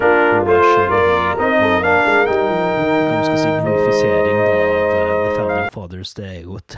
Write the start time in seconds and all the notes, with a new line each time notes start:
0.00 A#3 D4 F4 A#4
0.45 A3 F4 C5
0.88 A#3 A#4 D5
1.37 C4 D#4 D#5
1.61 A4
1.80 A#3 D4 A#4 F5
2.05 G#3
2.26 G3 D#4 G5
2.49 F3
2.76 D#3
3.64 G#3 C5 D#5
5.48 F5